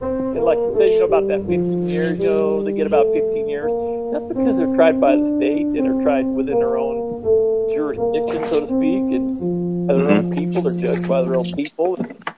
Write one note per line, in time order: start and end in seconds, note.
0.01 0.36 C4
0.36 0.72 A#3
0.74 1.08 A3
1.08 1.44 G3
1.47 2.18 F3
2.18 2.90 G3
2.90 3.61 A3
3.61 4.34 A#3
4.35 5.04 C4
5.04 5.77 D4
5.77 6.49 C4
6.51 7.23 A#3
7.23 7.96 A3
7.97 8.68 A#3
8.68 9.40 C4
9.40 11.57 F3